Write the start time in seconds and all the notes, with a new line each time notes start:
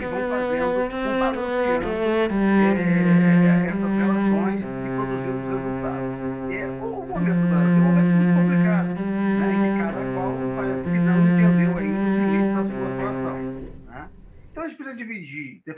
0.00 B3
0.90 C4
1.34 B3
1.83 A3
2.30 G3
2.76 F3
3.69 G3
4.60 C3
7.14 F3
8.96 G3
9.91 C3
10.84 F3
11.76 G3
12.68 C3